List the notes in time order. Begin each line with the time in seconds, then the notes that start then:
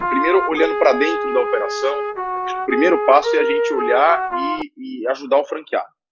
0.00 F4
0.56 G#4
2.15 F#4
2.69 G#4
3.23 A#4
3.77 G#4
4.07 F#4
4.31 F4